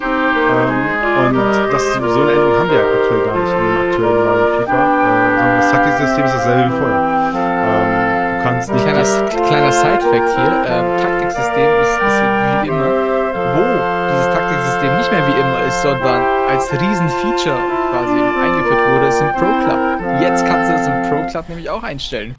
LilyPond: <<
  \new Staff \with { instrumentName = "flute" } { \time 4/4 \tempo 4 = 90 c''4. d''8 dis''4 d''4 | c''2 d''4 g''4 | f''4 e''8 f''8 g''4 f''4~ | f''4 e''4 f''4 g''4 |
f''2 g''4 e''4 | f''1 | g''4 a''2. | g''2 f''2 | }
  \new Staff \with { instrumentName = "oboe" } { \time 4/4 g'4 gis'4 ais'8 c''8 ais'4~ | ais'4 a'4 ais'4 g'4~ | g'2. a'4~ | a'4 ais'4 c''4 ais'4 |
a'4 d''2 c''4~ | c''1~ | c''2. d''4~ | d''4 c''8 ais'8 a'2 | }
  \new Staff \with { instrumentName = "clarinet" } { \time 4/4 dis'4. f'8 g'4 f'4 | g'4 f'2 d'4~ | d'4 c'2.~ | c'4 g'4 f'4. e'8 |
f'4 ais'2 g'4 | a'1 | g'4 f'2.~ | f'4 e'4 c'2 | }
  \new Staff \with { instrumentName = "bassoon" } { \time 4/4 c'8 ais8 gis4 g8 gis8 ais4 | dis4 f4 ais4 b4~ | b4 c'4 e4 f4~ | f4 g4 a4 ais8 c'8 |
f4 ais4 g4 c'4 | f1 | e'4 f'4. e'8 d'8 c'8 | ais4 c'4 f2 | }
>>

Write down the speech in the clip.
Ähm, und das so, so eine Änderung haben wir ja aktuell gar nicht in dem aktuellen neuen FIFA, äh, sondern das Taktiksystem ist dasselbe wie vorher. Ähm, du kannst nicht. Kleiner, kleiner Side-Fact hier: äh, Taktiksystem ist, ist wie immer. Wo dieses Taktiksystem nicht mehr wie immer ist, sondern als Riesenfeature quasi eingeführt wurde, ist im Pro Club. Jetzt kannst du das im Pro Club nämlich auch einstellen.